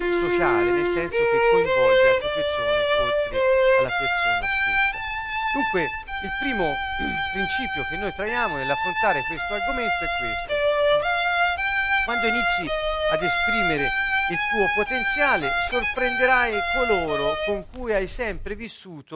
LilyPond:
\new Staff \with { instrumentName = "violin" } { \time 4/4 \tempo 4 = 109 f'2 ais'4 c''4 | d''2 c''4 f''4 | g''4 a''2 g''4~ | g''2. a''4~ |
a''4 f''2 d''4 | f''4 g''4 f''4 dis''4 | f''4 g''4 gis''4 g''4 | f''8 g''16 gis''16 g''4 f''4 dis''4 | }